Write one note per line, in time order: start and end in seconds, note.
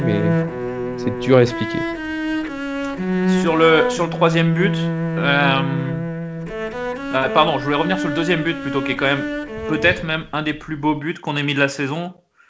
0.00 0.48 E3
0.48 1.48 B2
1.49 1.95 E4
1.95 2.45 D#4
2.47 2.97 C#4
2.97 3.47 F#3
3.47 3.96 B3
3.96 6.46 E3
6.48 6.71 A3
6.71 6.96 B3
6.96 7.21 C#4
7.23 7.48 A3
7.48 8.48 D4
8.48 8.97 C#4
8.97 9.47 D4
9.47 9.97 A3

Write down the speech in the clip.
mais c'est dur à expliquer. Sur le, sur le troisième but, euh, euh, pardon, je voulais revenir sur le deuxième but plutôt, qui est quand même peut-être même un des plus beaux buts qu'on ait mis de la saison.